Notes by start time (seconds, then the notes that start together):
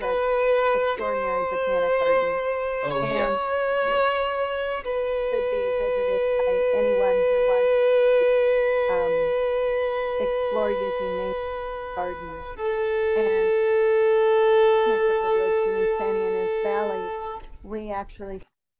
0.00 B4
0.99 C5
2.90 C#5
4.84 B4
12.55 A4